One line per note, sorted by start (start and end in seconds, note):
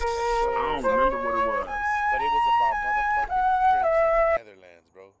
0.00 0.80 A#4
0.83 1.09 C5
1.09 1.64 C#5
1.66 2.18 G#5
2.18 2.71 A#5
2.71 3.26 G#5
3.29 3.83 F#5
3.83 4.37 E5